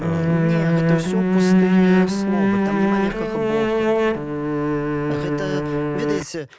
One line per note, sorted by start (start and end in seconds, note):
0.00 1.03 E3
1.05 2.07 F#3
2.07 3.10 G3
3.12 4.15 A3
4.15 6.22 D3